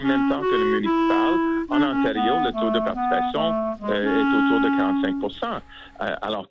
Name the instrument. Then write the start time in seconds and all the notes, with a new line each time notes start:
clarinet
0.00 C#4
0.38 F#4
0.81 E4
1.68 D4
1.88 C#4
2.13 B3
2.52 A3
2.93 B3
3.33 A3
3.78 G#3
4.02 C#4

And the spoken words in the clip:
même temps que le municipal. En Ontario, le taux de participation euh, est autour de 45% euh, Alors,